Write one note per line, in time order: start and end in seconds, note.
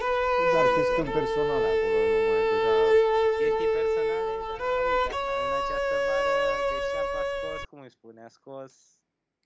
0.00 1.02 B4
1.06 4.59 A4
4.59 5.09 B4
5.11 7.65 C#5